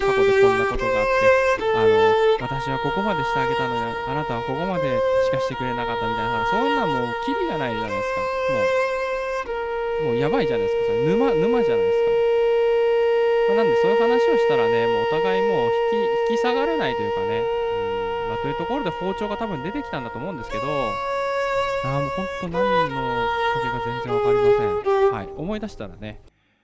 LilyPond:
\new Staff \with { instrumentName = "violin" } { \time 4/4 \tempo 4 = 76 g'4 c''4 a'4 ais'4~ | ais'2 c''4 ais'4~ | ais'2 c''2 | ais'1~ |
ais'1~ | ais'1~ | ais'2 cis''2~ | cis''8 b'8 ais'4. gis'4 g'8 | }